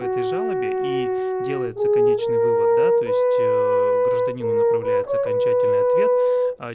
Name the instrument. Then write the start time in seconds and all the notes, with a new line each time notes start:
horn
0.00 F#4
1.76 G#4
2.18 A#4
3.05 B4
4.40 A#4
4.82 B4
5.06 C#5
5.25 B4